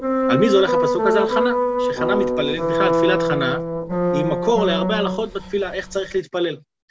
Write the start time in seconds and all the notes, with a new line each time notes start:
0.00 C4
0.64 B3
0.96 A3
1.28 B3
1.95 B2
2.56 E3
3.88 F3
4.55 F#3